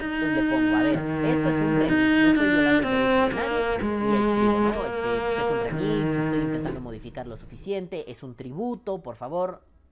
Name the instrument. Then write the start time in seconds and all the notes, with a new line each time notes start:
cello
0.00 D#4
0.94 D#3
1.88 D#4
2.35 D4
2.83 C4
3.31 A#3
3.81 G#3
4.74 A#3
5.71 D#3